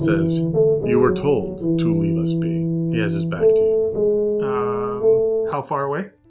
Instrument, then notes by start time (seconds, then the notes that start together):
tuba
0.00 E3
0.53 A3
0.82 G#3
1.07 F#3
1.60 E3
3.39 A3
3.94 G#3
5.00 A3